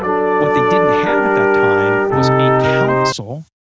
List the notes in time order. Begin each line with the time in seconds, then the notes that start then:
0.00 F#3 D4 A4 D5
1.05 G3 G4 A#4
2.10 C3 D#4 A4
2.63 A#4
2.87 C5